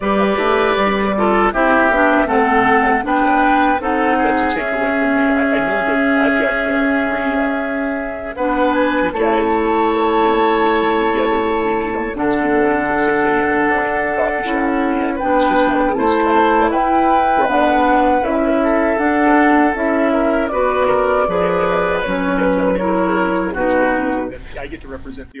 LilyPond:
<<
  \new Staff \with { instrumentName = "flute" } { \time 4/4 \tempo 4 = 79 d''2 e''4 fis''4 | g''4 fis''4 e''2~ | e''2. fis''8 gis''8 | a''1 |
fis''1 | g''4 a''4 g''4 fis''4 | e''4 fis''4 e''4 d''4~ | d''4 cis''8 b'8 cis''4 b'4 | }
  \new Staff \with { instrumentName = "oboe" } { \time 4/4 b'4. a'8 g'4 a'4 | b'4 a'8 gis'2~ gis'8~ | gis'2. b'4 | cis''1 |
a'1 | b'4 c''4 b'2~ | b'8 a'2 ais'8 b'8 ais'8 | b'2 ais'4 fis'4 | }
  \new Staff \with { instrumentName = "clarinet" } { \time 4/4 g'4. f'8 e'8 d'8 c'4 | d'4 dis'4 cis'2~ | cis'2. d'4 | e'1 |
d'2. e'4 | d'4 e'2 d'4 | e'4 d'4 e'4 fis'4 | gis'4 cis'4 e'4 dis'4 | }
  \new Staff \with { instrumentName = "bassoon" } { \time 4/4 g8 a8 g4 c'8 b8 a4 | b4 c'4 cis'2~ | cis'2. b4 | a1 |
d2 d'4 cis'4 | b4 a4 e'4 b4 | cis'4 d'4 cis'4 b4 | f4 fis2 b,4 | }
>>